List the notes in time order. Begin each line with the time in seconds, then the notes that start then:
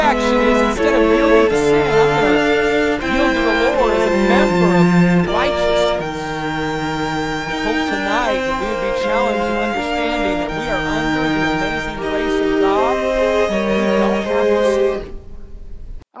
0.00 G#3 B3 B4 E5
0.75 A3 E4 A4 C#5
1.49 D3 D4 F5
2.26 D4
2.98 C4 E4 C5 G5
3.36 A#3
3.75 A3 F4 A5
4.11 G3
4.49 F3
5.24 A#3 A#4 D5
5.99 D#3 D#4 G5
7.50 D#4
7.87 D4
8.23 C4 C5
8.63 A#3
9.01 G#3 F5
9.75 A#3 D4 A#4
10.48 D#3 D#4 G5
11.97 D#4 G4 D#5
12.75 C4 C5
13.16 G#4
13.48 G3 A#4 C#5
14.24 G#3 G#4 C5
14.63 G4